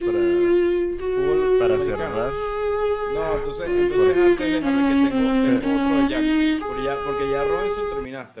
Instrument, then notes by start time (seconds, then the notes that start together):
viola
0.01 F4
0.99 F#4
1.93 G#4
3.66 F4
3.90 F#4
4.13 F4
4.38 D#4
4.61 C#4
5.10 C4
5.62 C#4
6.10 D#4
6.60 G#4